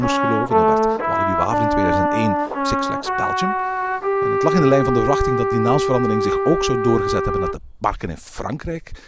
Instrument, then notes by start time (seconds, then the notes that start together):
trombone
0.01 C#4
0.49 A3
0.99 E4
1.49 D4
2.54 C#4
3.05 F#4
4.02 G4